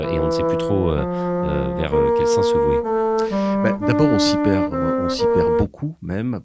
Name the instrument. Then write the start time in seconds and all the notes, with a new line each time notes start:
bassoon
0.00 E3
0.94 F3
1.90 A#3
2.83 A3
3.29 G3
3.80 D4
4.70 C4
5.17 A#3